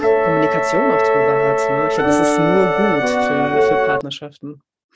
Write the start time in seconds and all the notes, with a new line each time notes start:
0.00 A3 A4 C#5 E5
1.97 D4 D5 F#5
2.51 C#4
3.01 B3 F#4
3.52 A3 C#5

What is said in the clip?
Kommunikation auch drüber hat. Ne? Ich glaube, das ist nur gut für, für Partnerschaften.